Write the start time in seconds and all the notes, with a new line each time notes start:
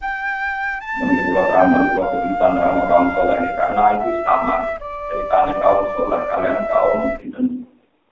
0.01 G5
0.80 A5
1.59 G5
2.00 F5
3.99 E5
4.79 D5
6.37 E5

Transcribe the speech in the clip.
Pulau terang, pulau ketulisan ramah kaum soleh ini, karena itu sama. Ceritanya kaum soleh, kalian kaum itu